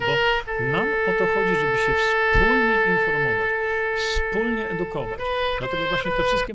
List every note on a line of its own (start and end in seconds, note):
0.00 0.42 A#4
0.47 5.18 A4
5.18 5.61 B4
5.62 6.04 C5
6.04 6.47 B4